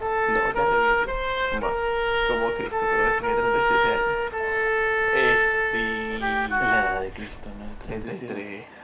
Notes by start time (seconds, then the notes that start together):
0.00 A4
0.54 A#4
1.06 C5
1.61 A#4
2.71 A4
3.22 A#4
4.31 A4
6.20 G4
6.50 F#4